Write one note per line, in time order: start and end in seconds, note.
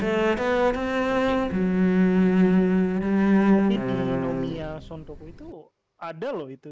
0.00 0.37 A3
0.37 0.74 B3
0.74 1.49 C4
1.51 3.01 F#3
3.01 3.74 G3
3.74 4.49 C3